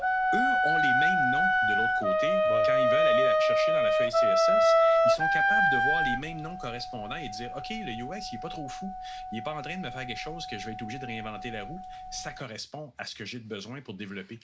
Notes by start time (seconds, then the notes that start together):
0.00 F#5
2.02 D#5
4.12 E5
5.18 G5
6.19 F#5